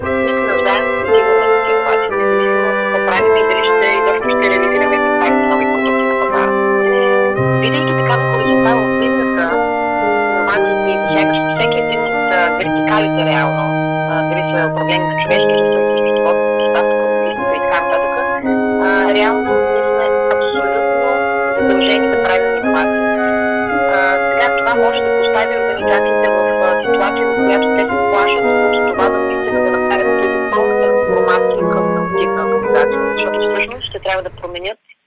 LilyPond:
<<
  \new Staff \with { instrumentName = "trumpet" } { \time 4/4 \tempo 4 = 57 e''4 f''4 d''4 c''4 | d''4 e''4 d''4 dis''4~ | dis''4 f''4 g''4 f''4 | g''2 ais''8 gis''4.~ |
gis''4. fis''2 f''8~ | f''8 fis''4 gis''8 fis''8 f''4 fis''8~ | fis''8 gis''4 fis''4 f''4 dis''8~ | dis''2 cis''4 b'4 | }
  \new Staff \with { instrumentName = "horn" } { \time 4/4 c''2 b'4 a'4 | g'1~ | g'4 ais'2.~ | ais'2~ ais'8 c''4.~ |
c''8 cis''4 gis'4 c''4 cis''8~ | cis''4. dis''4 cis''4.~ | cis''8 c''4 ais'4 gis'4 fis'8~ | fis'4 b'4. ais'4 gis'8 | }
  \new Staff \with { instrumentName = "trombone" } { \time 4/4 g'4 a'4 g'4 e'8 f'8 | e'8 d'4 c'4 b8 c'4~ | c'4 d'4 dis'4. d'8 | dis'1~ |
dis'8 f'4 dis'4 gis'4.~ | gis'8 ais'4 gis'2 ais'8~ | ais'8 dis'4 cis'8 dis'8 f'8 dis'8 cis'8 | dis'8 cis'8 b8 ais8 gis8 ais8 b16 cis'16 dis'8 | }
  \new Staff \with { instrumentName = "tuba" } { \time 4/4 c'8 b8 a4 g4 a4 | b4 c'4 g4 c4 | c'4 ais8 gis8 g8 dis8 ais4 | dis2~ dis8 gis4.~ |
gis8 cis'4 c'4 gis4 cis'8~ | cis'8 c'8 ais8 c'4 cis'4 ais8~ | ais8 gis4 ais8 c'8 cis'8 b8 ais8 | b8 ais8 gis8 fis8 f8 g8 gis4 | }
>>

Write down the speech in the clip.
ние се нуждаем със сигурност от иновации, независимо какво правим и дали ще, изобщо ще реализираме и представим нови продукти на пазара. бидейки такава хоризонтал в бизнеса, иновациите и засягащ всеки един от вертикалите реално, дали са управление на човешки ресурси, счетоводство, доставка, логистика и така нататък, реално ние сме абсолютно задължени да правим иновации. Сега това може да постави организациите в ситуация, в която те се плашат от това да наистина да направят тази пълна трансформация към иновативна организация. Защото всъщност ще трябва да променят